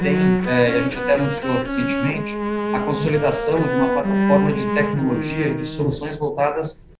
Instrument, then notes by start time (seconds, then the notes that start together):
cello
0.00 F#3
0.44 B3
0.67 C#4
0.94 B3
1.18 A#3
1.42 C4
1.65 C#4
2.13 G#3
3.08 A#3
3.57 B3
4.03 G3
4.50 G#3
4.96 D#3